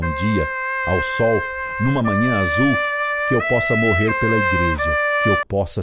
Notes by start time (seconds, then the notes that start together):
0.02 C5
2.04 D5
3.39 E5
4.08 C5
4.78 D5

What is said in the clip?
um dia, ao sol, numa manhã azul, que eu possa morrer pela Igreja, que eu possa